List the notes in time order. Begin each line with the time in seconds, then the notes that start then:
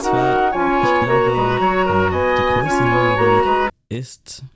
0.00 D#4 F#4 A#4 F#5
0.51 C#4 F4 C#5 G#5
0.80 B3
1.06 A#3 F#4 A#5
1.33 G#3 B4
1.59 F#3 C#5
1.85 A#4
2.10 B3 D#5 G#5
2.64 C#4 F4 C#5
2.90 B3
3.13 A#3 F#4 A#5
3.44 G#3 B4